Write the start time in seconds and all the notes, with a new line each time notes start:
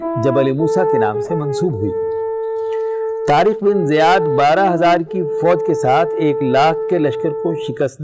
0.00 E4
0.58 A4
1.12 G#4
1.28 A4
1.41 G#4
1.69 A4
3.65 G#4
3.91 A4
4.48 E4
5.06 A4